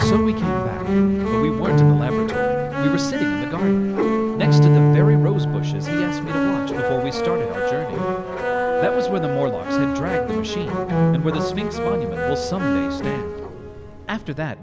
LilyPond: \new Staff \with { instrumentName = "double bass" } { \time 4/4 \tempo 4 = 143 a4 fis4 g4 a4 | d4 a8 b4 cis'4 d'8~ | d'8 g4 a4 d4.~ | d2 d'4 cis'4 |
b4 ais4 b4 fis4 | b2. cis'4 | b8 a8 gis8 fis8 e4 fis8 gis8 | ais4 b4 cis'4 gis4 | }